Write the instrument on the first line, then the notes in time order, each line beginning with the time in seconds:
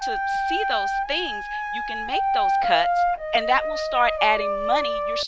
flute
0.00 G5
1.03 G#5
2.10 G5
2.63 F5
3.16 D#5
4.17 D5